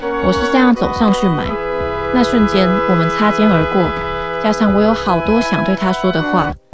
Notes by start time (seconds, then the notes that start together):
0.00 A#3 C#4 C#5 F#5
0.74 B3 F#4 B4 D#5
1.44 E3 G#4 E5
5.07 E4 G#5
5.81 F#5
6.17 D4 F#4